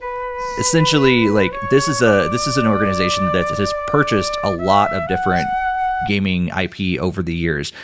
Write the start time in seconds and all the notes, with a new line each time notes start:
0.00 B4
1.51 C#5
2.03 D5
4.58 E5
5.07 F#5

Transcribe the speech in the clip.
essentially like this is a this is an organization that has purchased a lot of different gaming IP over the years.